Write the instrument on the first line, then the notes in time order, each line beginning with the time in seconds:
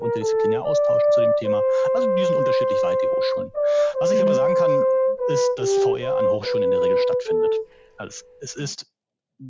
horn
0.00 A#4
0.21 A4
0.64 D5
1.43 C5
3.53 D5
3.94 C5
5.17 B4
5.57 G4
6.00 C5
6.43 B4
7.25 A4